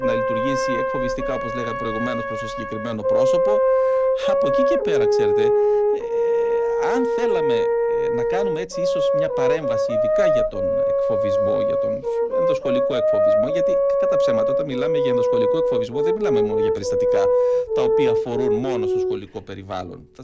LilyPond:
\new Staff \with { instrumentName = "horn" } { \time 4/4 \tempo 4 = 100 c''2 cis''2~ | cis''4 c''2 cis''4 | gis'2 ais'2~ | ais'2~ ais'8 cis''4 b'8 |
cis''8 dis''4 cis''2~ cis''8 | ais'8 c''8 cis''8 dis''4 cis''4.~ | cis''8 b'2 a'8 gis'8 a'8 | b'4. a'4 gis'8 fis'4 | }